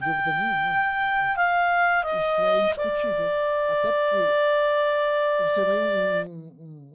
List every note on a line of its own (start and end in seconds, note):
0.00 1.36 G5
1.36 2.03 F5
2.03 2.73 D#5
2.76 6.25 D5